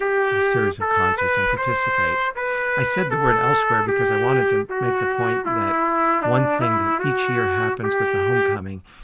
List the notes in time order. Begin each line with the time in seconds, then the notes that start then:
0.00 G4
0.80 A4
1.17 B4
1.57 C5
2.35 B4
3.10 A4
3.87 G4
4.69 F#4
5.45 E4
6.22 D4
6.61 E4
7.00 F#4
7.82 G4